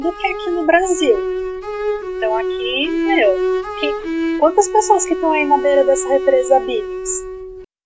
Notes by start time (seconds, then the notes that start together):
0.01 G#4
0.82 F#4
1.62 G#4
2.02 F#4
2.85 E4
3.22 F#4
3.63 G#4
4.04 E4
4.42 F#4